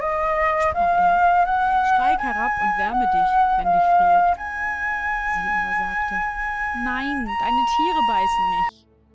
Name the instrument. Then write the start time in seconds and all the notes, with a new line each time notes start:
flute
0.00 D#5
0.74 F5
1.45 F#5
2.17 G#5
2.90 F#5
3.63 F5
4.37 G#5
7.26 A#5